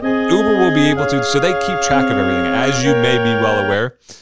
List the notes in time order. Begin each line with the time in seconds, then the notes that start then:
0.00 C4 G#4 D#5 G#5
0.95 C#4 C#5 F5
1.90 C4
2.83 A#3 A#4 G5